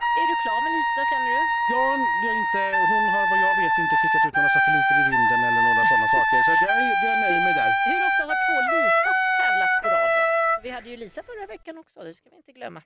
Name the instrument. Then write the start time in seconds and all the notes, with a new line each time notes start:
trumpet
0.00 A#5
2.72 A5
4.33 G5
5.11 A5
6.67 G5
8.28 F#5
8.67 E5
9.03 F#5
9.83 E5